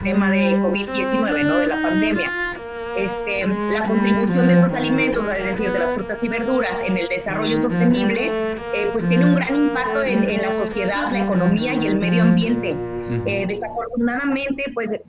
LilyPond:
\new Staff \with { instrumentName = "cello" } { \time 4/4 \tempo 4 = 140 g2 c'4 d'4 | dis'4 f'4 ais2 | gis4 g4 f4 dis4 | gis8 ais8 b4 ais2~ |
ais4 dis4 f8 g8 a4 | ais4 f4 ais4 a8 g8 | a4 ais8 d'8 g8 f8 dis4 | f4 ais,2. | }